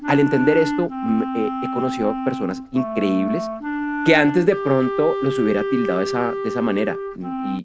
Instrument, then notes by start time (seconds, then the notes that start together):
clarinet
0.00 D4
0.87 C4
2.73 A3
3.60 D4
4.47 G4
7.19 C4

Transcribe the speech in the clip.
al entender esto, eh, he conocido personas increíbles que antes de pronto los hubiera tildado esa, de esa manera. Y,